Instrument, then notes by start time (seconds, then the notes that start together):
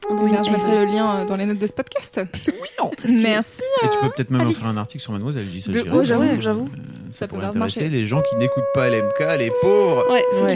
horn
0.02 G#4
1.38 B4
8.11 C#5
9.48 B4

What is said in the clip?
Bien, je mettrai le lien euh, dans les notes de ce podcast. Merci. Et tu peux peut-être même Alex. écrire un article sur Mademoiselle, dirais. ouais, j'avoue, Euh, j'avoue. Ça, Ça pourrait intéresser marcher. les gens qui n'écoutent pas LMK, les pauvres, Ouais, Ouais.